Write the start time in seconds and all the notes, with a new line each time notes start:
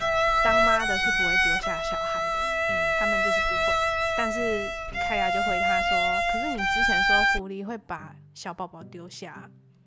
0.00 E5
0.79 F#5
1.62 E5
4.94 F5
6.57 G5